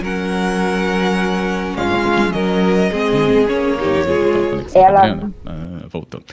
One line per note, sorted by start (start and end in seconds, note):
0.00 1.73 F#3
0.00 2.91 C#4
0.00 1.75 A#4
0.00 1.76 F#5
1.75 2.32 G#3
1.75 2.33 F4
1.75 2.32 F5
2.32 2.90 F#3
2.32 2.91 A#4
2.32 3.47 D#5
2.91 3.50 G#3
2.91 3.47 C4
2.91 3.78 G#4
3.47 4.05 A#3
3.47 3.76 C#4
3.47 4.63 C#5
3.78 4.06 D#4
3.78 4.07 G4
4.05 4.63 G#3
4.05 4.63 F4
4.05 4.65 G#4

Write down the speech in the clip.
Falhou um pouquinho? Hum, vamos ver então a conexão. Tá ela... Ah, voltou.